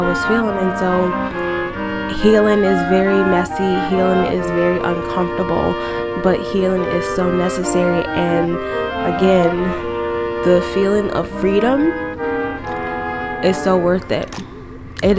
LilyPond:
<<
  \new Staff \with { instrumentName = "flute" } { \time 4/4 \tempo 4 = 138 ais'2 c''4 cis''4~ | cis''4 c''4 f''4 gis''4 | g''4 f''4 dis''4 d''4~ | d''1~ |
d''8 dis''4 f''4 g''4 dis''8~ | dis''8 f''4. dis''8 d''4.~ | d''2 dis''4 b'4 | ais'4 gis'2. | }
  \new Staff \with { instrumentName = "oboe" } { \time 4/4 f'4 dis'2 gis'4 | ais'4 gis'2 f'4 | ais'4 c''4 a'4 ais'4~ | ais'2.~ ais'8 d''8~ |
d''8 c''4 ais'2 c''8~ | c''4. ais'8 a'8 ais'4.~ | ais'2. gis'4 | g'4 gis'2. | }
  \new Staff \with { instrumentName = "clarinet" } { \time 4/4 cis'8 c'8 ais4 gis8 c'8 f'4 | dis'2 cis'8 dis'8 f'4 | dis'8 d'8 c'4 f'2~ | f'2.~ f'8 g'8~ |
g'4. f'4 dis'8 f'8 g'8~ | g'8 c'4 f'2~ f'8~ | f'2 dis'2 | cis'4 b2. | }
  \new Staff \with { instrumentName = "bassoon" } { \time 4/4 ais8 gis8 g4 gis8 g8 f4 | g4 gis4 cis'4 d'4 | dis'4 a4 f4 ais4~ | ais2.~ ais8 b8~ |
b8 c'4 d'4 dis'8 d'8 c'8 | ais8 a8 g8 f4 ais4.~ | ais4 gis4 g4 gis4 | dis4 e2 d4 | }
>>